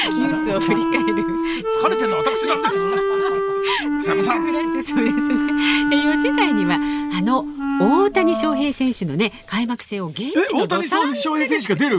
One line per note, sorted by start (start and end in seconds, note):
0.00 0.52 D#4
0.52 1.60 E4
1.60 2.68 A4
2.68 3.76 G4
3.78 4.03 D4
4.03 4.29 G4
4.29 4.83 E4
4.87 7.54 D4
7.54 8.08 C#4
8.10 8.64 A3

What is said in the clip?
ニュースを振り返る。疲れてるの私なんです。ズームフラッシュ、そうですね。4時台には、あの、大谷翔平選手のね開幕戦を現地の大谷翔平選手が出る？